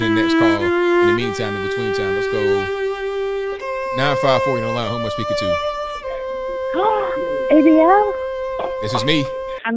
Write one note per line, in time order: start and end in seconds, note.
0.00 0.60 E4
0.60 1.19 F4
1.19 3.59 G4
3.60 4.80 C5
4.83 6.02 D5
6.02 9.58 C5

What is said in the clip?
the next call. In the meantime, in between time, let's go nine five four. You know, line. Who am I speaking to? ABL? This is me. I'm